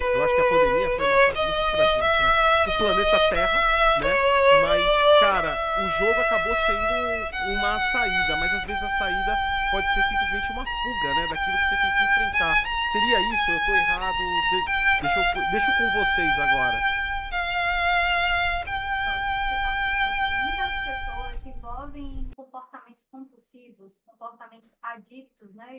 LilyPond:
\new Staff \with { instrumentName = "violin" } { \time 4/4 \tempo 4 = 90 b'4. cis''8 dis''4 e''4 | dis''4 e''4 cis''4 d''4 | e''2. fis''4~ | fis''4 g''2. |
ais''4 g''4. gis''8 ais''4 | gis''4 ais''4 g''8 f''8 g''4~ | g''2 f''2 | g''1 | }